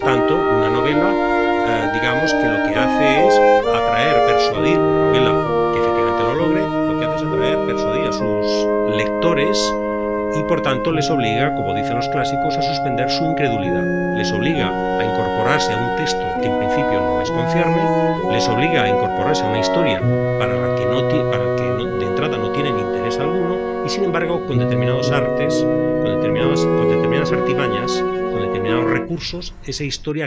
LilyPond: <<
  \new Staff \with { instrumentName = "flute" } { \time 4/4 \tempo 4 = 66 dis''4 f''4 g''4 gis''8 g''8 | f''4 dis''4 d''4 dis''4~ | dis''4 c''2. | f''2. gis''4 |
fis''2. gis''4 | fis''4. e''8 dis''2 | cis''2. dis''4~ | dis''4 cis''2. | }
  \new Staff \with { instrumentName = "violin" } { \time 4/4 ais'2. dis''8 c''8 | d''4 ais'2.~ | ais'4 gis'2.~ | gis'1 |
ais'2 b'2~ | b'4 ais'4 fis'2~ | fis'1~ | fis'4 gis'4 fis'4. e'8 | }
  \new Staff \with { instrumentName = "horn" } { \time 4/4 g'4 f'4 dis'2 | ais'8 gis'8 g'4 f'4 dis'4~ | dis'1 | cis'1~ |
cis'2 dis'4 e'8 dis'8 | cis'8 b8 cis'4 b2 | ais2. b4~ | b2. ais4 | }
  \new Staff \with { instrumentName = "tuba" } { \time 4/4 dis'4 d'4 dis'8 d'8 c'8 gis8 | ais4 dis4 ais4 dis4 | g4 gis2. | cis2. f4 |
fis2 b4 e4 | fis2 b,2 | fis2. b,8 cis8 | dis4 e4 fis2 | }
>>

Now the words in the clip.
tanto, una novela, eh, digamos que lo que hace es atraer, persuadir, una novela que efectivamente lo logre, lo que hace es atraer, persuadir a sus lectores y por tanto les obliga, como dicen los clásicos, a suspender su incredulidad. Les obliga a incorporarse a un texto que en principio no les concierne, les obliga a incorporarse a una historia para la que, no, para que de entrada no tienen interés alguno y sin embargo con determinados artes, con, determinadas, con determinadas artimañas, con determinados recursos, esa historia